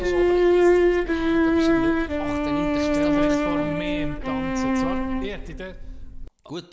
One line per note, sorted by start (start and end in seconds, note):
0.00 1.05 F4
1.07 2.08 E4
2.08 4.19 D4
4.22 5.27 C4